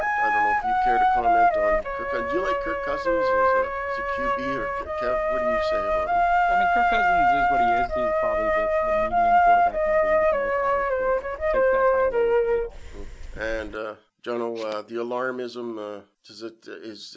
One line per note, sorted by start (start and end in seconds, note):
0.00 0.61 G#5
0.61 1.22 F#5
1.22 1.50 F5
1.50 1.80 D#5
1.83 3.04 C#5
3.04 3.62 C5
3.62 4.83 C#5
4.85 6.06 D#5
6.06 7.88 F5
7.88 9.09 D#5
9.10 9.70 F5
9.71 10.32 D#5
10.32 10.90 C#5
10.90 11.20 C5
11.22 11.37 C#5
11.38 11.53 D#5
11.53 12.11 C5
12.11 12.71 A#4